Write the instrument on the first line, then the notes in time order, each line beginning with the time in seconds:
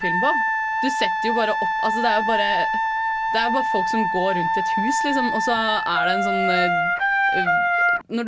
trumpet
0.00 A5
5.94 F5
6.99 G5
7.46 F5